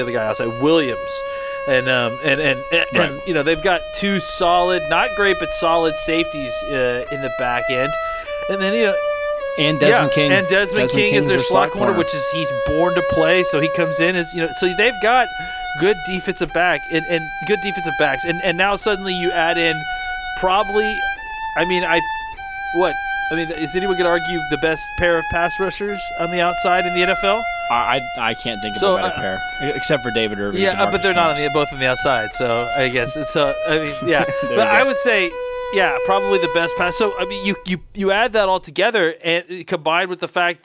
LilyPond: \new Staff \with { instrumentName = "violin" } { \time 4/4 \tempo 4 = 51 cis''2. dis''4~ | dis''2 e''4 d''4 | cis''4 b'4 cis''2 | fis''2 g''2 |
fis''4. g''8 a''4 g''4 | fis''4 gis''4 f''2 | fis''2 f''4 fis''8 f''8 | dis''4 cis''4 b'2 | }